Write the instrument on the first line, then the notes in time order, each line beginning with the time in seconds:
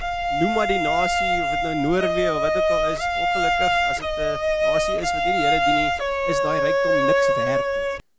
violin
0.00 F5
1.99 D#5
2.99 F5
4.01 D#5
5.02 F5
6.00 C#5